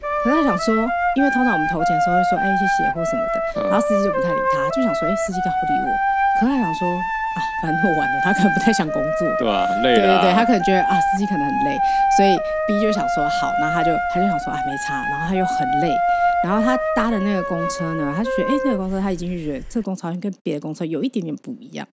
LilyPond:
\new Staff \with { instrumentName = "flute" } { \time 4/4 \tempo 4 = 102 d''4 e''8 f''8 g''4 f''4 | g''4 e''4 d''4 c''4 | e''4 fis''4 g''4 a''4~ | a''4 g''2 dis''4 |
f''2 g''4 gis''4 | g''4 dis''4 f''2~ | f''8 fis''8 gis''4 fis''4 f''4 | dis''4 cis''2 c''4 | }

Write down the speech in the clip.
可是他想说。因为通常我们投钱的时候会说“哎，谢谢”或什么的，然后司机就不太理他，就想说：“哎，司机干嘛不理我？”可是他想说：“啊， 反正我晚了，他可能不太想工作，对吧？累了，对对对，他可能觉得啊，司机可能很累，所以 B 就想说好，然后他就他就想说啊，没差，然后他又很累，然后他搭的那个公车呢，他就觉得哎，那个公车他已经就觉得这个公车好像跟别的公车有一点点不一样，